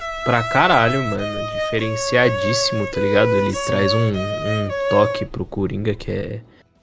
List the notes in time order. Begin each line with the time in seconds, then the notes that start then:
0.00 E5
1.18 D#5
1.79 C#5
2.93 B4
3.52 C#5
4.13 D#5
4.69 C#5